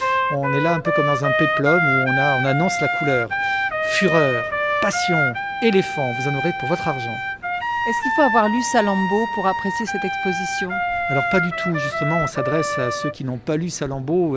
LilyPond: \new Staff \with { instrumentName = "trumpet" } { \time 4/4 \tempo 4 = 146 c''4 b'4 d''4 dis''4 | f''4 g''4 f''2 | g''4 dis''2 d''4 | f''4 g''2.~ |
g''2 f''8 ais''4 a''8~ | a''8 ais''2.~ ais''8 | g''2 f''2 | e''8 d''8 e''4 d''2 | }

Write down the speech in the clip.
on, est là un peu comme dans un péplum où on, on annonce la couleur. Fureur, passion, éléphant, vous en aurez pour votre argent. Est-ce qu'il faut avoir lu Salammbô pour apprécier cette exposition? Alors pas du tout, justement, on s'adresse à ceux qui n'ont pas lu Salammbô ou